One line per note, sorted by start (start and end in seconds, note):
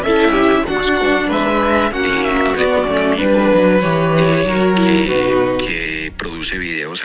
0.00 0.63 C#4
0.00 0.31 A4
0.00 0.66 E5
0.06 0.66 E4
0.31 0.63 G4
0.66 1.91 D4
0.66 1.29 D4
0.66 1.27 F#4
0.66 1.29 F#5
1.27 1.91 G#3
1.27 1.90 B4
1.27 1.92 E5
1.91 2.54 A#3
1.91 2.54 C#4
1.91 3.17 F#4
1.91 2.23 F#5
2.23 2.54 E5
2.54 2.86 B3
2.54 2.89 B3
2.54 3.19 D5
2.87 3.19 A3
2.87 3.17 C#4
3.17 3.52 G3
3.17 3.80 D4
3.17 4.43 B4
3.17 3.80 B4
3.54 3.82 F#3
3.80 4.43 E3
3.80 4.46 G4
3.80 5.06 C#5
4.43 5.07 F#3
4.43 4.76 F#4
4.43 5.07 A#4
4.76 5.08 E4
5.07 5.72 B2
5.07 5.73 D#4
5.07 5.70 F#4
5.07 5.70 B4